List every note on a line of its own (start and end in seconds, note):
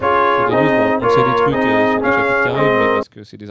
0.00 0.50 C#4
0.00 0.52 F4
0.00 1.01 G#4
0.00 0.50 C#5
0.50 1.02 C4
0.50 1.01 D#4
0.50 1.01 D#5
1.01 1.52 A#3
1.01 1.52 F4
1.01 1.50 A#4
1.01 1.51 C#5
1.50 2.03 C4
1.50 2.00 D#4
1.50 2.76 G#4
1.50 2.02 D#5
2.00 2.51 C#4
2.00 2.55 C#4
2.00 2.53 F5
2.54 3.03 G#3
2.54 3.03 C4
2.54 3.03 D#5
2.76 3.02 A#4